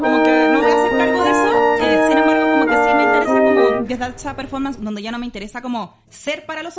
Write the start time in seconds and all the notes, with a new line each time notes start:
0.00 D#4 A#4 G5
0.60 A#3 D4 A#5
0.90 C4 D#4
1.18 D4 F4
1.24 G#5
1.50 A#3 D4 A#5
1.78 D#4 G#5
2.10 G5
2.66 A#3 D4 F5
2.98 G#4
3.24 C4 D#4 G4 D#5
3.55 A#3 G4